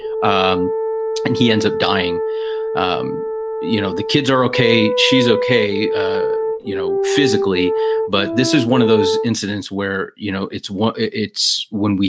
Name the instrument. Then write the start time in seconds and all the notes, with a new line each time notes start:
horn
0.00 A4
4.49 B4
5.69 A4
6.64 G4
7.50 A4
8.12 E4
8.69 A4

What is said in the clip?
um, and he ends up dying. Um, you know, the kids are okay, she's okay, uh, you know, physically, but this is one of those incidents where you know it's one, it's when we